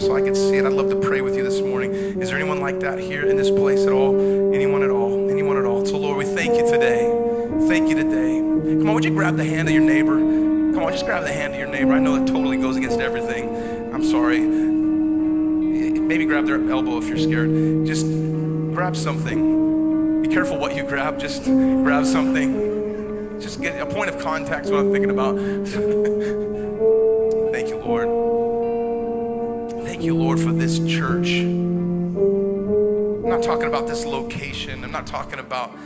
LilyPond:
\new Staff \with { instrumentName = "tuba" } { \time 4/4 \tempo 4 = 56 g2 fis4 g4~ | g2 ais4 dis'4 | dis4 dis'4 cis'4 c'4 | ais4 dis'2. |
dis2 dis'4 cis'4 | c'4 gis4 cis'4 g4 | gis4 a4 ais2 | e4 f4 g8 gis8 ais4 | }